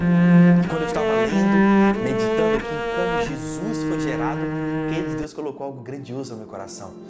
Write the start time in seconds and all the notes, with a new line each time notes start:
0.00 F3
0.67 A#3
0.95 A3
1.31 G3
1.94 A3
2.60 A#3
3.27 D#3